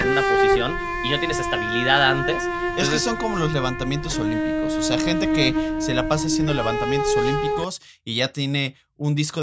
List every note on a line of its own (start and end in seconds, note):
0.00 0.57 G4
0.57 4.10 F4
4.13 6.48 D#4
6.48 7.64 G#4